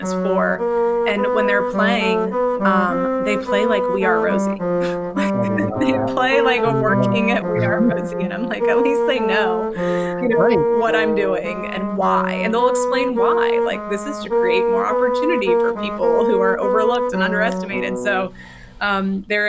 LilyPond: \new Staff \with { instrumentName = "bassoon" } { \time 4/4 \tempo 4 = 105 fis4 ais4 b4 g8 a8 | b8 g8 c'4 b4 a8 g8 | f4 g4 c4 ais8 a8 | g4 f2 ais4 |
a4 f4 ais4 dis4 | gis4 fis4 b4 ais4 | gis4 ais4 b4 ais8 gis8 | ais4 b4 fis4 b,4 | }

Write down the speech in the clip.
is four, and when they're playing, um, they play like we are Rosie they play like a working at We Are Rosie, and I'm like, at least they know, you know, right. what I'm doing and why, and they'll explain why. Like this is to create more opportunity for people who are overlooked and underestimated. So um, there